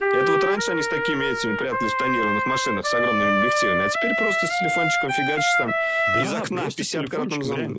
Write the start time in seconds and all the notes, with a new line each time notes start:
0.01 G4
0.56 A#4
1.71 C5
2.83 D5
3.94 E5
4.50 F5
5.08 G5
5.36 F5
5.67 E5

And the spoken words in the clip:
Это вот раньше они с такими этими прятались в тонированных машинах с огромными объективами, а теперь просто с телефончиком фигачишь там Да, из окна просто с 50 кратным реально.